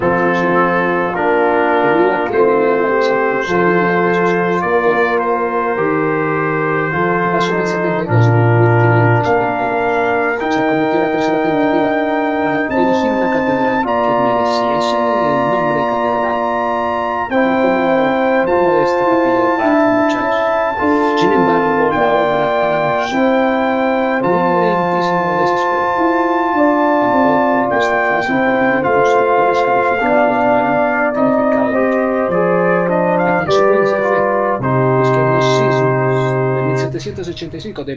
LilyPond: <<
  \new Staff \with { instrumentName = "trumpet" } { \time 4/4 \tempo 4 = 52 a'4 ais'4 c''2 | d''8 c''2~ c''8 ais'4 | f''4 g''2 a''4 | ais''2. g''4 |
a''2. g''4~ | g''4 a''2. | g''4 f''2 dis''4 | d''8 dis''16 f''16 d''4 c''2 | }
  \new Staff \with { instrumentName = "horn" } { \time 4/4 f'2~ f'8 g'8 a'4 | ais'2 a'4 f'4 | ais'2. c''4 | d''2. c''4~ |
c''4 e''4 a'4 d''4 | c''2. d''4~ | d''8 c''4. d''4. c''8~ | c''4 b'4 g'2 | }
  \new Staff \with { instrumentName = "trombone" } { \time 4/4 c'4 d'4 c'4 f'4~ | f'4 g'4 f'8 dis'8 d'4~ | d'4 dis'2. | f'2. e'4 |
f'4 e'4 f'2 | e'4 f'2.~ | f'8 e'8 f'4 d'4 dis'8 g'8 | gis'8 d'8 g'8 f'8 dis'2 | }
  \new Staff \with { instrumentName = "tuba" } { \time 4/4 f4 ais4 a4 f4 | ais4 dis4 f4 ais,4 | ais4 dis'4 d'4 c'4 | ais2. c'4 |
f'8 e'8 d'8 cis'8 d'8 c'8 ais4 | c'4 f4 f'8 e'8 d'8 c'8 | ais8 c'8 a4 b4 c'4 | f4 g4 c2 | }
>>